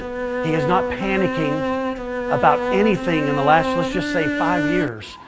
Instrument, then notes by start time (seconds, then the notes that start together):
cello
0.00 B3
0.98 C4
1.96 B3
2.95 C4
3.91 D4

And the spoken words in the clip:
He is not panicking about anything in the last, let's just say, five years